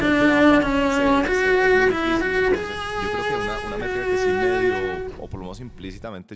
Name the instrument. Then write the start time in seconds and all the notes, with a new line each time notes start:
cello
0.00 D4
0.62 C#4
1.27 F#4
1.90 E4
2.20 F#4
2.54 G#4
3.80 F#4